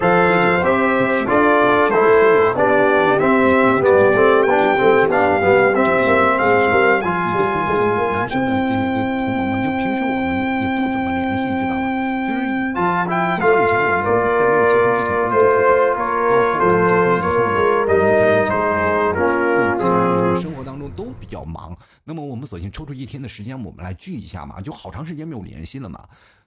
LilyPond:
<<
  \new Staff \with { instrumentName = "trumpet" } { \time 4/4 \tempo 4 = 94 f''4 e''4 d''4 c''4 | d''4 e''4 d''4 g''4 | f''4 e''4 f''4 gis''4~ | gis''4 g''2.~ |
g''1 | a''8 g''8 f''4 d''2 | c''4 cis''4 c''4 cis''4 | dis''4 c''4 ais'4 gis'4 | }
  \new Staff \with { instrumentName = "horn" } { \time 4/4 c''2 a'2 | g'1~ | g'2 gis'8 ais'8 c''4~ | c''1~ |
c''1~ | c''2 ais'2 | c''4 ais'4 a'4 ais'4~ | ais'4 gis'4 f'2 | }
  \new Staff \with { instrumentName = "trombone" } { \time 4/4 a'4 g'4 f'4 e'4 | d'4 c'4 b8 c'8 d'8 c'8 | d'8 b8 c'2 f'4~ | f'4 e'2.~ |
e'1 | f'8 e'8 f'2.~ | f'1 | dis'2 cis'4 c'4 | }
  \new Staff \with { instrumentName = "tuba" } { \time 4/4 f4 c'4 d'4 a4 | b4 c'4 g8 a8 b8 a8 | b8 g8 c'8 ais8 gis8 g8 f8 g8 | gis8 ais8 c'2.~ |
c'1 | f4 a4 ais2 | a4 ais4 f4 ais8 gis8 | g4 gis4 ais4 f4 | }
>>